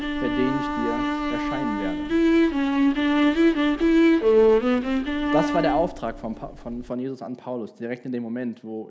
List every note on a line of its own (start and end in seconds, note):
0.00 2.10 D4
2.10 2.51 E4
2.51 2.93 C#4
2.95 3.35 D4
3.35 3.55 E4
3.55 3.76 D4
3.80 4.21 E4
4.21 4.61 A3
4.61 4.82 B3
4.82 5.03 C4
5.05 5.89 D4